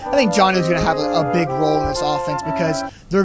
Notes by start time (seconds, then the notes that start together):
0.00 B3 D4 D5 G5
0.25 F5
0.49 C4 G4 C5 D#5
0.75 G#4
0.98 D4 F5
1.24 B4
1.43 E4 G4 C5 G5
1.94 F4 A5
2.41 C#4 E4 E5
2.65 G5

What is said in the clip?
I think Jonnu's going to have a, a big role in this offense because they're